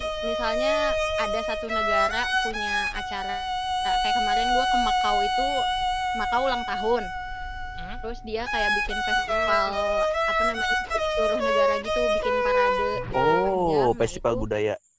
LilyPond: \new Staff \with { instrumentName = "violin" } { \time 4/4 \tempo 4 = 142 dis''1 | e''4 fis''4 gis''4 fis''4~ | fis''1~ | fis''1~ |
fis''1 | gis''4 fis''4 e''4 dis''4 | e''4 fis''8. e''16 dis''4 cis''4 | dis''4 b'2 ais'4 | }